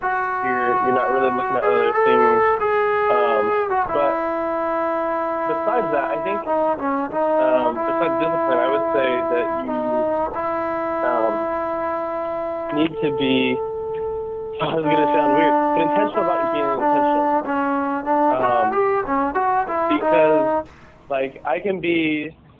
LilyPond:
\new Staff \with { instrumentName = "trombone" } { \time 4/4 \tempo 4 = 93 fis'2~ fis'8 gis'8 a'4 | gis'4.~ gis'16 fis'16 e'2~ | e'2 dis'8 cis'8 dis'4 | e'2. dis'4 |
e'1 | a'2. d'4~ | d'4 e'4 d'4 cis'4 | d'8 fis'8 g'8 cis'8 fis'8 e'8 dis'4 | }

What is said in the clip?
you're you're not really looking at other things. Um, but besides that, I think um, besides discipline, I would say that you um, need to be. Oh, this is gonna sound weird, but intentional about you being intentional. Um, because, like, I can be